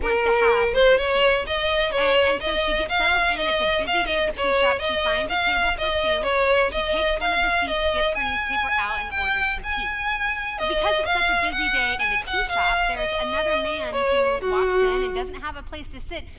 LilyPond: \new Staff \with { instrumentName = "violin" } { \time 4/4 \tempo 4 = 125 ais'4. c''8 cis''4 dis''4 | cis''4 dis''4 f''4 dis''4 | f''8 dis''8 cis''4 dis''4 f''4 | dis''4 cis''4 dis''4 f''4 |
dis''4 gis''2 g''4 | gis''2 dis''4 f''4 | fis''4 gis''8 fis''8 f''4 dis''4~ | dis''4 cis''4 fis'2 | }